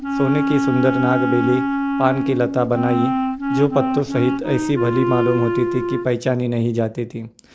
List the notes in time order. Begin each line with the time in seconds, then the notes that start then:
0.00 C#4
2.70 C4
3.37 C#4
3.67 C4
4.07 C#4
4.40 D#4
4.73 F4